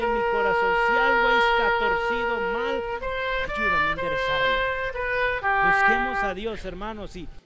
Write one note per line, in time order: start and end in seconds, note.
0.00 3.00 A#4
3.01 3.47 C5
3.47 3.95 D5
3.96 4.92 C5
4.94 5.42 B4
5.42 6.38 G4